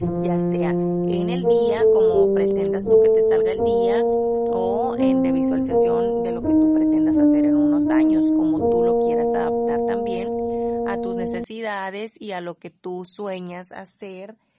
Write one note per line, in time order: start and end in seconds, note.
0.01 1.43 F3
1.43 1.78 A#3
1.78 2.12 A3
2.12 2.84 G3
2.86 3.57 A3
3.57 4.97 A#3
4.97 5.69 C4
5.70 6.42 A#3
6.44 7.14 D#4
7.14 7.85 D4
7.85 8.56 D#4
8.59 11.44 A#3